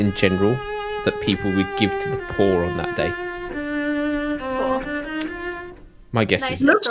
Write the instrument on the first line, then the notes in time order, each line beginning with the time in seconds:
cello
0.00 G#4
1.33 G4
2.19 F4
3.53 D4
4.39 C4
4.83 D4
5.04 D#4
5.27 F4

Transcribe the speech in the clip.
in general that people would give to the poor on that day. Cool. My guess Nice is looks